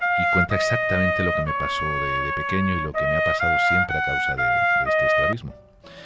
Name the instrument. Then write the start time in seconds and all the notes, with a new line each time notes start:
trumpet
0.00 F5
0.49 D#5
1.45 C#5
2.93 D#5
3.39 F5
3.88 F#5
4.37 F5
4.85 D#5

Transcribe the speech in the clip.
y cuenta exactamente lo que me pasó de, pequeño y lo que me ha pasado siempre a causa de, este estrabismo.